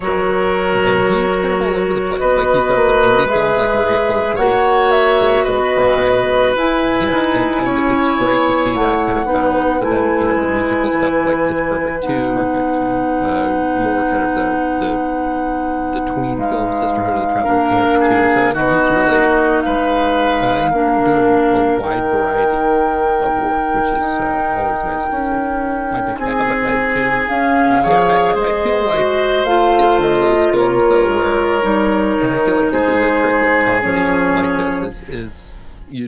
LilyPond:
<<
  \new Staff \with { instrumentName = "flute" } { \time 4/4 \tempo 4 = 55 cis''2 dis''4 e''4 | fis''8 e''8 dis''4 gis''2 | fis''4 gis''2 fis''4~ | fis''2. f''4~ |
f''4 dis''4 f''2 | g''1 | gis''4 f''4 dis''4 f''8 dis''8 | cis''2 c''4 cis''4 | }
  \new Staff \with { instrumentName = "oboe" } { \time 4/4 ais'2 b'2 | cis''4 b'2 cis''4~ | cis''8 b'2.~ b'8~ | b'1 |
ais'8 gis'8 fis'4 b'4 ais'4~ | ais'1 | gis'4. cis''8 c''2 | ais'2 gis'2 | }
  \new Staff \with { instrumentName = "clarinet" } { \time 4/4 fis'2. gis'4 | fis'2 e'2~ | e'8 dis'8 e'2 dis'4~ | dis'1 |
d'4 dis'2 d'4 | dis'1~ | dis'4 cis'8 gis'4 fis'8 f'4~ | f'4 dis'2 cis'4 | }
  \new Staff \with { instrumentName = "bassoon" } { \time 4/4 fis2 b8 ais8 gis4 | ais4 b4 e'8 dis'8 cis'8 b8 | a8 b8 a8 gis8 e4 b4~ | b2. gis4 |
ais4 b8 ais8 gis4 ais4 | dis2 dis'4 cis'4 | c'4 cis'8 f8 gis4 a4 | ais8 gis8 g8 dis8 gis4 f4 | }
>>